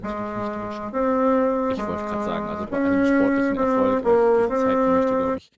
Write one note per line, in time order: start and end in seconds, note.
0.03 0.92 G#3
0.92 1.76 C4
1.76 2.66 G#3
2.70 3.56 C#4
3.56 4.01 C4
4.03 4.48 A#3
4.49 5.38 C4